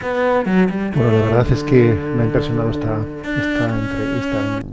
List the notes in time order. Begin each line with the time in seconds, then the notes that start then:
0.01 B3
0.45 F#3
0.69 G3
0.94 A3
1.39 D3
3.23 D4
3.69 C#4